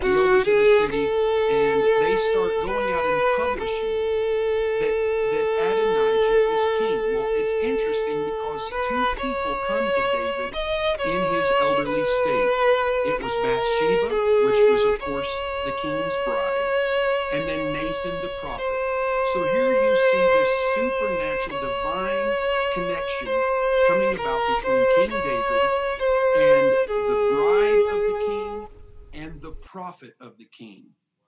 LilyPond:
\new Staff \with { instrumentName = "violin" } { \time 4/4 \tempo 4 = 67 fis'8 gis'8 a'2 b'4 | a'1~ | a'4.~ a'16 b'8 cis''4. dis''16~ | dis''16 cis''4 b'4. ais'4 gis'16~ |
gis'8. cis''2.~ cis''16~ | cis''8. c''2.~ c''16 | cis''2 c''4 ais'8 c''8 | cis''4 c''4 gis'2 | }